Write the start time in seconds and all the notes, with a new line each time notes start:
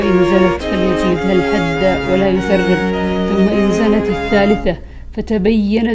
0.00 A#3 F4 A#4 C#5
0.59 C4 D#4 G#4 D#5
1.14 C#4 F5
1.75 C#3
2.34 F#3 A#4 F#5
2.92 D#5
3.47 G#3 C4 G#4
4.08 C#3 G#3 F5